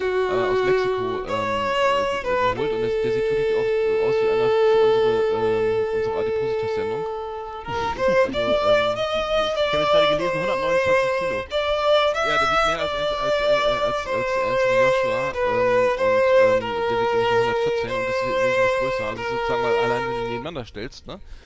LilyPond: \new Staff \with { instrumentName = "violin" } { \time 4/4 \tempo 4 = 94 fis'2 cis''4. b'8 | a'1~ | a'1 | ais'8 c''8 d''4 dis''4 d''4 |
c''2 d''4 e''4 | d''2 c''2 | b'4 c''4 ais'2 | c''2 ais'2 | }